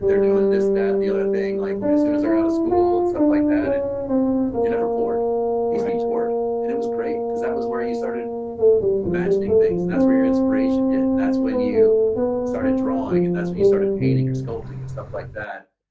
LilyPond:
\new Staff \with { instrumentName = "tuba" } { \time 4/4 \tempo 4 = 133 g1 | d'4 e'4 f'4 d'4 | cis'4 c'4 ais2~ | ais1~ |
ais2. a8 g8 | f8 g8 a8 f8 c'2~ | c'4. b8 a4 b4 | c'4 f4 g4 c4 | }